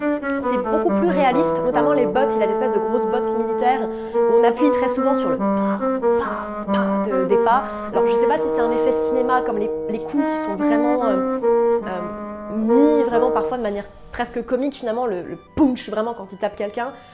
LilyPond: \new Staff \with { instrumentName = "bassoon" } { \time 4/4 \tempo 4 = 142 d'8 cis'8 b8 a8 g8 fis8 e4 | d4 a2.~ | a4.~ a16 ais4 b4 c'16~ | c'8. g4 c'8 ais8 gis4 g16~ |
g8. c'8 ais8 gis4 ais4 dis16~ | dis1 | dis'4 d'4 c'4 ais4 | gis2 ais4 dis4 | }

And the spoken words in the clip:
C'est beaucoup plus réaliste, notamment les bottes, il a des espèces de grosses bottes militaires où on appuie très souvent sur le pas, pas, pas des pas. Alors je sais pas si c'est un effet cinéma comme les, coups qui sont vraiment euh, euh, mis vraiment parfois de manière presque comique finalement, le, punch vraiment quand il tape quelqu'un.